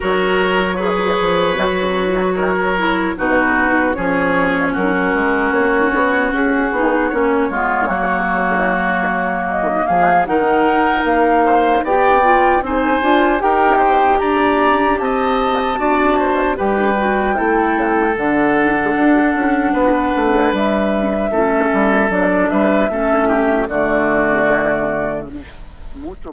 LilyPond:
<<
  \new Staff \with { instrumentName = "flute" } { \time 4/4 \tempo 4 = 76 cis''1 | b'4 cis''4 ais'4 cis''4 | gis'4 cis''2. | dis''8 f''8 fis''4 f''4 g''4 |
gis''4 g''4 ais''4 a''4~ | a''4 g''2 fis''4~ | fis''2 e''2 | d''8 e''4. d''2 | }
  \new Staff \with { instrumentName = "oboe" } { \time 4/4 ais'4 b'2 ais'4 | fis'4 gis'4 fis'2~ | fis'4. f'8 fis'2~ | fis'8 gis'8 ais'4. c''8 d''4 |
c''4 ais'8 c''8 d''4 dis''4 | d''8 c''8 b'4 a'2~ | a'4 b'2 a'4~ | a'8 b'8 a'8 g'8 fis'2 | }
  \new Staff \with { instrumentName = "clarinet" } { \time 4/4 fis'4 gis'4 fis'4. e'8 | dis'4 cis'2.~ | cis'8 dis'8 cis'8 b8 ais2~ | ais4 dis'2 g'8 f'8 |
dis'8 f'8 g'2. | fis'4 g'8 fis'8 e'4 d'4~ | d'2. cis'4 | d'4 cis'4 a2 | }
  \new Staff \with { instrumentName = "bassoon" } { \time 4/4 fis4. f8 fis2 | b,4 f4 fis8 gis8 ais8 b8 | cis'8 b8 ais8 gis8 fis2~ | fis8 f8 dis4 ais4 b4 |
c'8 d'8 dis'4 d'4 c'4 | d'4 g4 a4 d4 | d'8 cis'8 b8 a8 g4 a8 g8 | fis8 g8 a4 d2 | }
>>